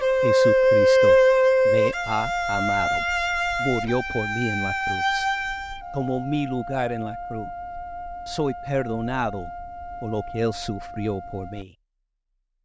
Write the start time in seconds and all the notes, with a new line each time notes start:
0.00 C5
1.93 F5
3.87 G5
5.81 F5